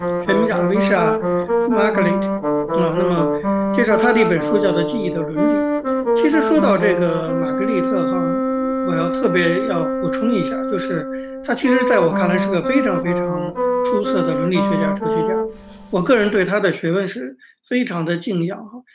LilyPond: \new Staff \with { instrumentName = "bassoon" } { \time 4/4 \tempo 4 = 124 f8 e8 f8 g8 a8 f8 ais8 a8 | g4 d8 e8 f8 d8 g4 | a4 d2 d'4 | c'8 ais8 a8 g8 f4 c'4~ |
c'1~ | c'1 | b4 g4 c'4 f4 | b4 c'4 g4 a4 | }